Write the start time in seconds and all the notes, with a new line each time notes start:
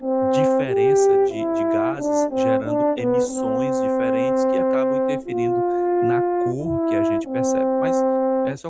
0.00 C4
0.66 G4
1.30 E4
1.98 D4
2.30 C4
2.64 D4
2.96 B3
3.27 C4
5.25 F4
6.58 E4
7.23 C4